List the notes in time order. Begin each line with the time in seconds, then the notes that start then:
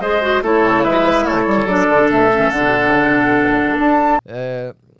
0.00 G#3 G#4 C5 D#5
0.21 F#4
0.41 A3 E4 A4 C#5
0.83 G#3 B4 E5
1.26 A3 A4 C#5
1.46 G3
1.66 F#3 D4 D5
1.89 D3
2.10 A3 E5
2.31 C#4
2.50 D3 D4 F#5
3.79 D4 A5